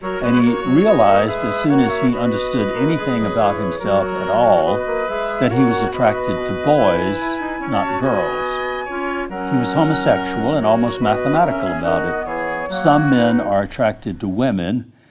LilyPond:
<<
  \new Staff \with { instrumentName = "flute" } { \time 4/4 \tempo 4 = 142 cis''2 dis''4 e''4 | fis''8 e''8 dis''2. | cis''2. dis''4 | e''4 fis''4 dis''2 |
gis''2~ gis''16 a''8. gis''4~ | gis''2 fis''2~ | fis''4 cis''4 dis''4 e''4 | dis''4 cis''2 b'4 | }
  \new Staff \with { instrumentName = "oboe" } { \time 4/4 ais'8 b'8 cis''2 b'4 | cis''4 b'2.~ | b'4 ais'2 b'4~ | b'4 cis''4 b'2~ |
b'2 cis''4 dis''4~ | dis''4 cis''4 ais'2~ | ais'2 b'4 ais'8 gis'8 | fis'4 gis'4 fis'2 | }
  \new Staff \with { instrumentName = "clarinet" } { \time 4/4 fis'2. gis'4 | fis'2. gis'4~ | gis'4 fis'2. | gis'4 fis'2. |
e'2~ e'8 fis'4.~ | fis'4 f'4 cis'2~ | cis'4 fis'2 cis'4~ | cis'8 b4. ais4 dis'4 | }
  \new Staff \with { instrumentName = "bassoon" } { \time 4/4 fis8 gis8 ais8 fis8 b8 ais8 gis4 | ais4 b4. ais8 gis8 fis8 | e4 fis2 b8 ais8 | gis4 ais4 b4 b,4 |
e4 e'8 dis'8 cis'4 b4~ | b4 cis'4 fis2~ | fis2 b,4 cis4 | dis4 e4 fis4 b,4 | }
>>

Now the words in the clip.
and he realized as soon as he understood anything about himself at all that he was attracted to boys, not girls. He was homosexual and almost mathematical about it. Some men are attracted to women,